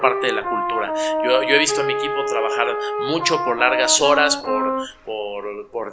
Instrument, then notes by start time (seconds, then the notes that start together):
trombone
0.00 G4
0.43 F4
0.85 D#4
1.67 G#4
3.20 F4
3.57 D#4
4.01 C#4
4.45 C4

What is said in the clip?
parte de la cultura. Yo, yo he visto a mi equipo trabajar mucho por largas horas, por, por, por